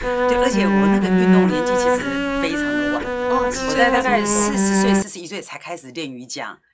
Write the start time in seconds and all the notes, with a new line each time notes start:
0.02 B3
0.52 G3
1.02 F#3
1.49 B3
2.01 C#4
2.50 D4
3.03 B3
3.55 C4
4.05 G#3
4.53 G3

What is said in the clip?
对，而且我那个运动年纪其实非常的晚哦，几岁？我在大概四十岁、四十一岁才开始练瑜伽